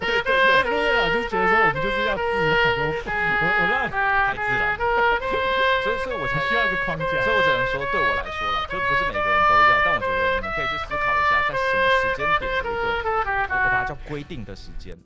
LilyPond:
\new Staff \with { instrumentName = "oboe" } { \time 4/4 \tempo 4 = 138 ais'8 c''4 ais'4. a'4 | c''4 ais'2 gis'4~ | gis'4 g'4 gis'4 ais'4 | c''2 cis''2 |
c''2 cis''4 dis''4 | cis''4 d''2 c''4 | e''4 d''4. c''4. | d''8 c''8 ais'4 a'8 g'8 fis'4 | }